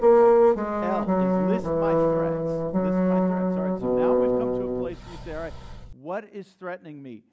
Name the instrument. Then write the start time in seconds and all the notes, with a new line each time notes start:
bassoon
0.00 A#3
0.55 G#3
1.05 F#3
1.63 E3
2.72 F#3
3.78 B2